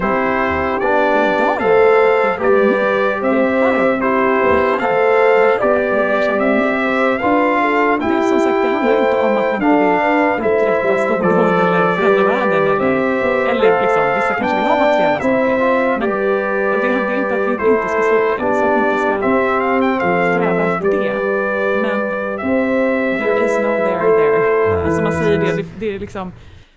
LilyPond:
<<
  \new Staff \with { instrumentName = "trumpet" } { \time 4/4 \tempo 4 = 75 c''4 d''4 f''4 d''4 | e''4 c''4 f''4 d''4 | e''4 f''4 g''2 | f''4 e''4 d''2 |
e''4 f''4 g''4 e''4 | d''2 c''4 d''4 | e''8 f''16 g''16 f''8 e''8 d''2 | e''2 c''4 b'4 | }
  \new Staff \with { instrumentName = "horn" } { \time 4/4 g'2 c''4 b'4 | c''4 g'4 c''4 d''4~ | d''8 c''8 b'8 a'8 g'4 c''4 | a'8 b'8 c''2 b'4 |
c''2 d''4 c''4 | b'2 a'4 g'4~ | g'4 a'4 b'2 | c''4 b'4 a'4. gis'8 | }
  \new Staff \with { instrumentName = "trombone" } { \time 4/4 e'4 d'4 a'4 g'4~ | g'4 e'4 a'4 g'4~ | g'4 f'4 e'2 | d'4 e'4 a'4 g'4~ |
g'4 a'4 d'4 e'8 f'8 | g'2 e'4 d'4 | c'2 g'2~ | g'4 e'2. | }
  \new Staff \with { instrumentName = "tuba" } { \time 4/4 c'4 b4 a4 g4 | c'4. b8 a4 b4 | c'4 d'4 e'4 a4 | d'4 a8 g8 f4 g4 |
c'8 b8 a4 b4 c'4 | g2 a4 b4 | c'4 f4 g2 | c'4 gis4 a4 e4 | }
>>